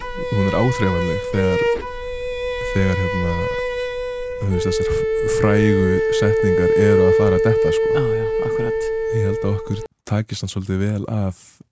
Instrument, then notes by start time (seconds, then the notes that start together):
viola
0.00 B4
1.34 A#4
1.80 B4
4.50 A4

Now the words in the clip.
hún er áþreifanleg þegar þegar hérna þú veist þessar frægu setningar eru að fara að detta sko. Já, já, akkurat. Ég held að okkur takist hann svolítið vel að